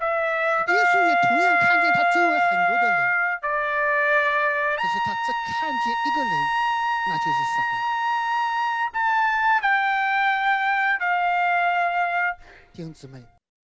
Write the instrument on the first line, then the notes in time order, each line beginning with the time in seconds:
trumpet
0.00 E5
0.67 F5
3.42 D5
4.77 A#5
8.93 A5
9.61 G5
10.99 F5